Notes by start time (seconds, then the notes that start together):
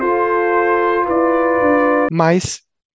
0.00 F4 A4 C5
1.05 E4 B4 D5
1.61 D4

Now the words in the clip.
Mas